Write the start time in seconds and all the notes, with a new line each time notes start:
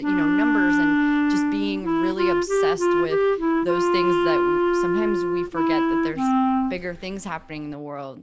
0.00 D4
1.82 E4
2.15 F4
2.46 G4
2.77 F4
3.08 G4
3.38 E4
3.65 F4
5.52 E4
6.13 C4